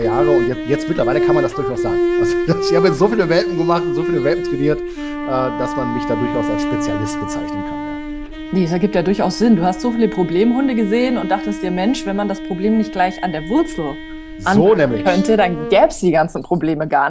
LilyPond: \new Staff \with { instrumentName = "viola" } { \time 4/4 \tempo 4 = 121 f'4 dis'4 f'4 g'8 f'8~ | f'4 g'4 f'2~ | f'2 d'2~ | d'1~ |
d'8. dis'2.~ dis'16~ | dis'1~ | dis'1~ | dis'2 d'4 ais4 | }